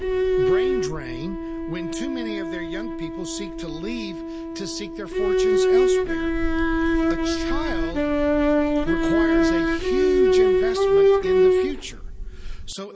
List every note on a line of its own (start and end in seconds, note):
0.00 0.91 F#4
0.91 5.12 E4
5.12 6.06 F#4
6.06 7.93 E4
7.93 8.86 D4
8.86 9.80 E4
9.81 10.75 F#4
10.75 11.22 G4
11.22 11.69 F#4